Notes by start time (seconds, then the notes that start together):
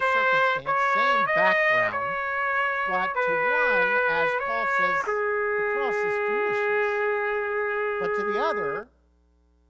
0.00 C5
0.65 C#5
1.26 D#5
1.92 C#5
3.15 B4
4.39 C#5
5.06 G#4